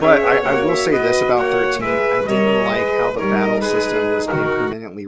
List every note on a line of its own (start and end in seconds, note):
0.00 0.21 C#4
0.00 0.45 G#4
0.00 0.91 C#5
0.00 0.42 E5
0.21 0.43 B3
0.42 0.90 A#3
0.42 1.79 F#4
0.42 0.65 F#5
0.68 0.90 E5
0.90 1.35 B3
0.90 1.36 B4
0.90 1.36 D#5
1.36 1.78 A#3
1.36 1.82 C#5
1.36 1.80 F#5
1.78 2.23 G#3
1.78 2.24 G#4
1.78 2.28 B4
1.78 2.25 E5
2.25 2.69 G3
2.25 2.68 A#4
2.25 2.72 C#5
2.25 3.15 D#5
2.68 3.14 G#3
2.68 3.13 G#4
2.68 3.17 B4
3.17 3.61 G3
3.17 4.73 D#4
3.17 3.61 A#4
3.17 3.40 C#5
3.41 3.60 D#5
3.60 4.29 G#3
3.60 4.28 G#4
3.60 4.27 B4
4.27 4.73 D#3
4.27 4.73 F#4
4.27 4.72 A#4